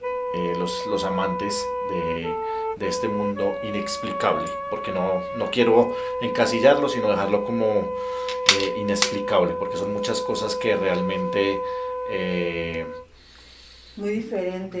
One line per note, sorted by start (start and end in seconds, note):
0.00 2.20 B4
2.20 2.76 A4
2.79 3.33 B4
3.33 5.56 C#5
5.57 13.07 B4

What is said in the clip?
los, los amantes de, de este mundo inexplicable, porque no, no quiero encasillarlo, sino dejarlo como inexplicable, porque son muchas cosas que realmente... Eh, muy diferente.